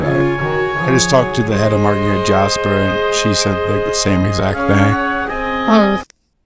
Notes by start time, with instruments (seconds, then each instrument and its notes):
0.00 double bass C#3, viola F4, oboe C#5, clarinet G#5
0.39 double bass D#3, viola F#4
0.78 double bass F3, viola G#4
1.14 double bass F#3
1.50 double bass G#3, oboe C5, clarinet D#5
4.51 double bass C#4, oboe C#5, clarinet F5
4.90 clarinet F#5
5.27 double bass C4, oboe D#5, clarinet G#5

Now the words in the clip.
I, I just talked to the head of marketing at Jasper, and she said like the same exact thing. Um,